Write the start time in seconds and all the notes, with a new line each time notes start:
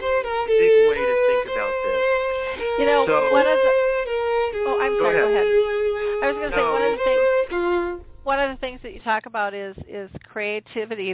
0.00 C5
0.23 A#4
0.47 A4
0.96 B4
1.46 C5
2.58 A#4
3.08 C5
4.06 A#4
4.52 G#4
6.51 A#4
6.97 C5
7.50 F4